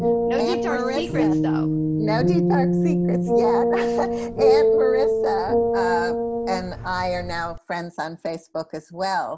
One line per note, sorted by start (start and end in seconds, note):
0.00 1.09 A#3
1.10 2.19 D#3
2.20 3.26 F3
3.26 4.35 A#3
4.37 5.46 A3
5.48 6.58 A#3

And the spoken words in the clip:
no Aunt deep dark Marissa, secrets, though. No deep dark secrets yet. Aunt Marissa uh, and I are now friends on Facebook as well.